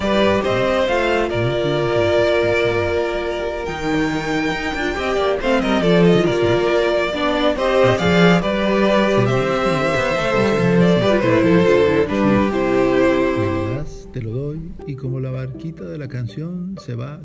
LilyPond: <<
  \new Staff \with { instrumentName = "violin" } { \time 4/4 \tempo 4 = 139 d''4 dis''4 f''4 d''4~ | d''1~ | d''8 g''2.~ g''8~ | g''8 f''8 dis''8 d''8 dis''8 d''4.~ |
d''4. dis''4 f''4 d''8~ | d''4. e''2~ e''8~ | e''4 d''4 c''2 | b'4 c''2. | }
  \new Staff \with { instrumentName = "violin" } { \time 4/4 b'4 c''2 ais'4~ | ais'1~ | ais'2.~ ais'8 dis''8 | d''8 c''8 ais'8 a'4 ais'4.~ |
ais'8 d''4 c''4 d''4 b'8~ | b'4. c''2~ c''8~ | c''4. b'4 a'4. | g'1 | }
  \new Staff \with { instrumentName = "viola" } { \time 4/4 g'2 f'2~ | f'1~ | f'8 dis'2~ dis'8 f'8 g'8~ | g'8 c'4 f'2~ f'8~ |
f'8 d'4 g'4 gis'4 g'8~ | g'2.~ g'8 a'8~ | a'4. g'16 f'16 e'4 f'8 e'8 | d'4 e'2. | }
  \new Staff \with { instrumentName = "cello" } { \time 4/4 g4 c'4 a4 ais4~ | ais1~ | ais8 dis2 dis'8 d'8 c'8 | ais8 a8 g8 f4 ais4.~ |
ais8 b4 c'4 f4 g8~ | g4. c'4. b8 a8 | g8 f4 g8 a8 f8 d4 | g4 c2. | }
>>